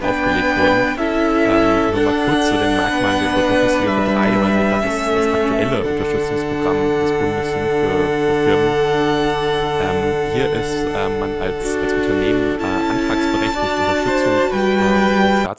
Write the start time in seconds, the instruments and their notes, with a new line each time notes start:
0.00 cello B3, viola D4, violin B4 G5
0.95 cello C#4, viola E4, violin A4 E5
1.93 cello D4, viola D4, violin F#5
2.88 cello B3, violin B4
3.86 cello G3, violin E5
4.80 cello A3, viola C#4, violin A4
5.82 cello D3, viola D4, violin F#5
11.60 cello D4, viola F#4
12.58 cello C#4, viola E4, violin A5
13.53 cello D4, viola F#4, violin D5
14.06 violin C5
14.49 cello G3, violin B4 G5